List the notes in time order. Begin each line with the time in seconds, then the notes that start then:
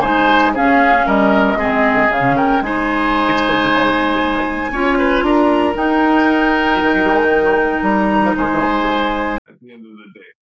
0.00 G#3 D#4 C5 G#5
0.54 C#4 G#4 F5
1.06 G3 A#4 D#5
1.55 G#3 C4 G#4
2.08 C#3 C#4 F5
2.36 A#4 G5
2.61 G#3 D#4 C5 G#5
4.71 C#4 F4 C#5
4.98 B4
5.22 D4 A#4 A#5
5.73 D#4 G5
6.81 D#3
7.82 G3 A#5
8.36 G#3 C5 G#5